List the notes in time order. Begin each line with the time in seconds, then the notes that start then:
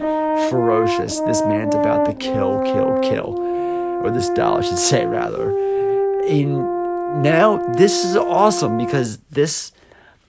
0.00 D#4
0.52 F4
1.09 D#4
1.61 D4
2.15 C4
3.23 F4
5.34 G4
6.41 F4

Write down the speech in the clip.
ferocious. This man's about to mm-hmm. kill, kill, kill, or this doll, I should say, rather. And now this is awesome because this.